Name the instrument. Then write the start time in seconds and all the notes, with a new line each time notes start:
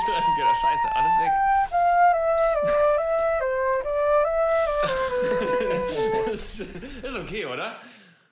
flute
0.00 A#5
0.84 A5
1.25 G5
1.71 F5
2.13 E5
2.55 D5
2.97 E5
3.40 C5
3.84 D5
4.24 E5
4.66 D5
4.87 C5
5.08 B4
5.94 A4